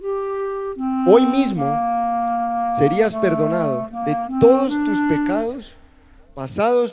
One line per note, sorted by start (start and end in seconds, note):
0.00 0.76 G4
0.76 1.54 C4
1.54 3.10 A#3
3.10 3.87 A3
3.90 4.28 A#3
4.28 4.66 C4
4.66 5.44 D4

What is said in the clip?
Hoy mismo serías perdonado de todos tus pecados pasados,